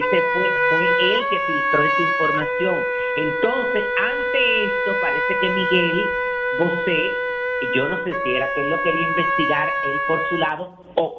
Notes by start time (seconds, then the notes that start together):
0.00 B4
1.19 C#5
2.40 B4
8.11 C#5